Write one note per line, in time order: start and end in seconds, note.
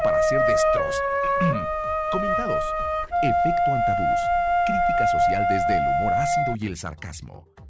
0.00 0.76 D#5
0.76 1.52 C#5
1.52 3.06 D#5
3.10 6.55 F5